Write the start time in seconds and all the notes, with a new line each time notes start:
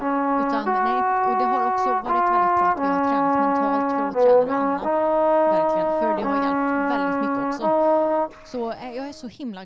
0.00 C#4
0.65 F#4
2.08 F4
2.76 C#4
4.13 B3
4.46 C#4
4.83 D#4
6.23 C#4
7.61 D#4